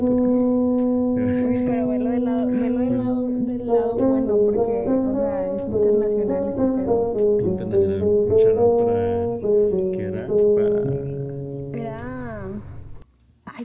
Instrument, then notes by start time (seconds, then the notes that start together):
tuba
0.00 B3
3.68 A#3
3.99 C4
4.25 G#3
4.56 A#3
4.86 C4
5.13 C#4
5.71 G#3
6.27 C#4
6.57 C4
6.87 A#3
7.14 G#3
7.44 F#3
7.71 G3
7.99 G#3
8.29 A3
8.56 A#3
9.42 G#3
9.70 F#3
10.28 G#3
10.83 C#3